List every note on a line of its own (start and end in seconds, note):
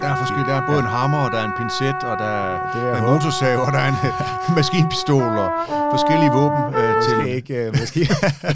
0.00 5.17 F#4
5.18 5.68 E4
5.68 6.72 D4
6.73 7.24 A4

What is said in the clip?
Der er forskellige. Der er både ja. en hammer, og der er en pincet, og der er ja, en motorsav, og der er en maskinpistol, og forskellige våben. Øh, måske til... ikke, øh, måske.